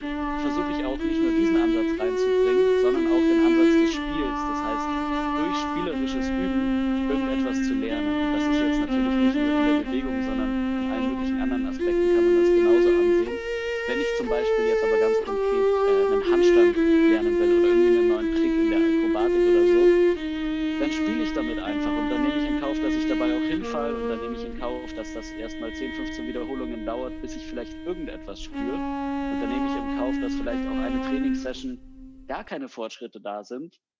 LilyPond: \new Staff \with { instrumentName = "viola" } { \time 4/4 \tempo 4 = 61 d'4 e'4 fis'4 e'4 | d'2 c'2 | d'4 c'8 d'8 c'2 | f'4. ais'4 a'4 g'8~ |
g'8 f'8 e'8 f'4 e'4 f'8~ | f'8 dis'4. d'4 dis'4 | ais4 dis'2.~ | dis'4 cis'2 c'4 | }